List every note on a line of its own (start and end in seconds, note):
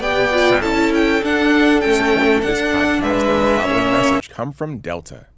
0.00 0.60 B3
0.00 0.31 G4
0.00 0.60 D5
0.00 0.61 G5
0.31 0.61 F4
0.60 1.22 C#4
0.60 1.22 E4
0.60 3.00 A4
0.60 0.92 A5
0.94 1.24 G5
1.23 1.83 D4
1.23 1.82 D4
1.23 1.80 F#5
1.80 2.42 A3
1.80 2.42 C#4
1.80 2.40 G5
2.42 3.02 D4
2.42 3.63 D4
2.42 3.02 F#5
3.02 3.61 G#3
3.02 3.63 B4
3.02 4.20 E5
3.61 4.20 A#3
3.61 4.20 C#4
3.61 4.20 C#5